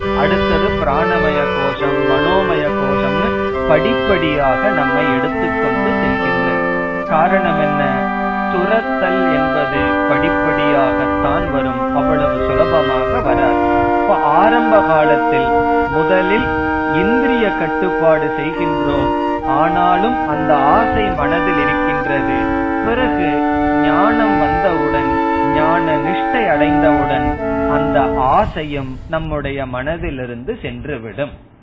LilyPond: <<
  \new Staff \with { instrumentName = "flute" } { \time 4/4 \tempo 4 = 68 d''1 | e''2. d''4~ | d''2 e''4 d''4~ | d''4 c''8 d''8 dis''4 f''4 |
g''4 f''4 g''2~ | g''4 ais''4 g''4 fis''4 | g''2 fis''4. g''8 | a''4. g''8 fis''4 e''4 | }
  \new Staff \with { instrumentName = "oboe" } { \time 4/4 b'4 a'8 b'8 c''4 b'4 | c''4 g'4 a'2 | g'1~ | g'2 c''4 ais'4~ |
ais'1~ | ais'2. a'4 | d''4 a'2.~ | a'1 | }
  \new Staff \with { instrumentName = "clarinet" } { \time 4/4 g'4 a'4 g'8 fis'8 g'4~ | g'4 c'2. | b2 c'4 d'4~ | d'4 c'4 g'4 f'4 |
dis'4. d'8 dis'2~ | dis'4 f'4 dis'2 | d'4 e'4 d'2 | e'2 d'4 cis'4 | }
  \new Staff \with { instrumentName = "bassoon" } { \time 4/4 g4 fis4 d4 g4 | c4 c'8 b8 a8 g8 f4 | g2 c'4 b4~ | b4 c'2 d'4 |
dis'4 ais4 dis2~ | dis4 d'4 dis'4 c'4 | b4 cis'4 d'2 | cis'2 d'4 a4 | }
>>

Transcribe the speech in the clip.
அடுத்தது பிராணமய கோஷம் மனோமய கோஷம்னு படிப்படியாக நம்மை எடுத்துக்கொண்டு செல்கின்றது. காரணம் என்ன? துரத்தல் என்பது படிப்படியாகத்தான் வரும். அவ்வளவு சுலபமாக வராது. இப்ப ஆரம்ப காலத்தில் முதலில் இந்திரிய கட்டுப்பாடு செய்கின்றோம். ஆனாலும் அந்த ஆசை மனதில் இருக்கின்றது. பிறகு ஞானம் வந்தவுடன் ஞான நிஷ்டை அடைந்தவுடன் அந்த ஆசையும் நம்முடைய மனதிலிருந்து சென்றுவிடும்.